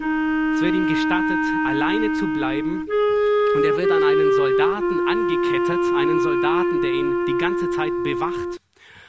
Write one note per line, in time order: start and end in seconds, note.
0.00 2.86 D#4
2.87 3.80 G#4
3.80 4.75 G4
4.77 8.57 F4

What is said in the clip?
Es wird ihm gestattet, alleine zu bleiben. Und er wird an einen Soldaten angekettet, einen Soldaten, der ihn die ganze Zeit bewacht.